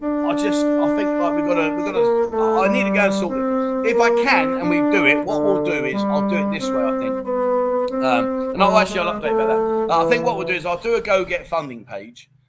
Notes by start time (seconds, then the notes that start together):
0.00 D4
1.93 A#3
2.30 A3
2.62 G3
3.27 C4
3.92 A#3
4.28 C4
4.60 D4
5.26 D3
5.91 G3
6.59 C4
7.23 B3
7.89 C4
8.56 F#3
8.88 G#3
9.22 A3
9.88 E3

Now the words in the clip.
I just, I think like we gotta, we gotta. I need to go and sort it. If I can, and we do it, what we'll do is I'll do it this way. I think. Um, and I'll actually I'll update about that. Uh, I think what we'll do is I'll do a go get funding page,